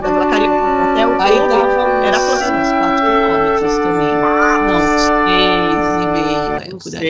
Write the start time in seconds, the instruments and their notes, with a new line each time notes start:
0.00 bassoon D4, clarinet F#4, oboe D5, flute A5
0.61 bassoon C#4
1.21 bassoon B3, clarinet G4, flute G5
1.81 clarinet F#4
2.39 bassoon C#4, clarinet E4, oboe E5
3.01 clarinet A4
3.59 bassoon D4, oboe D5, flute F#5